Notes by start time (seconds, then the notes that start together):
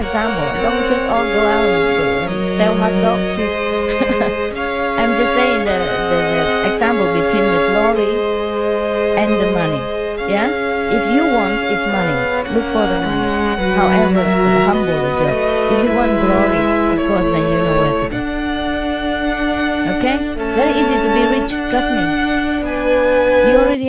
0.00 A#3 A#4 C#5 F#5
0.57 C4
1.12 C#4 G#4 F5
2.25 F#3 A#4 D#5
3.37 G#3 G#4 C5
4.51 C#4 C#5 F5
5.65 C4 D#5 F#5
6.80 C#4 C#5 F5
7.93 G#3 C5 D#5
10.17 C#4 C#5 F5
11.89 B3
12.44 A#3 C#4 F#5
13.03 G#3
13.57 F#3 F#4 B4
14.14 A#4 E5
14.71 B3 B4 D#5
15.29 A3
15.85 G#3 E4 E5
16.97 A3 A4 C#5
18.10 D4 F#5
20.36 A3 C#4 A5
21.49 D4 F#5
22.61 B3 B4 G#5